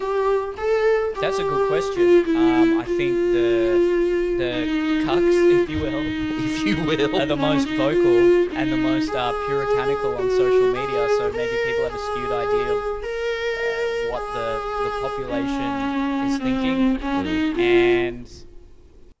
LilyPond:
\new Staff \with { instrumentName = "viola" } { \time 4/4 \tempo 4 = 106 g'4 a'4 g'4. f'8 | e'4 f'2. | dis'4 f'4 dis'2~ | dis'4 cis'8 dis'8 f'4 dis'4 |
gis'2 fis'4 gis'4 | ais'4 gis'2 ais'4~ | ais'4 gis'2 cis'4~ | cis'4 c'4 cis'8 dis'8 f'4 | }